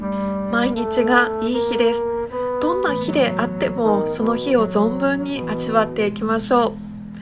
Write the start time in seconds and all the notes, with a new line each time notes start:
0.00 G3
0.75 A3
1.52 A#3
2.30 B3
3.06 F#3
3.82 D#3
4.17 B2
4.56 F#3
5.32 B2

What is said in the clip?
毎日がいい日です。どんな日であってもその日を存分に味わっていきましょ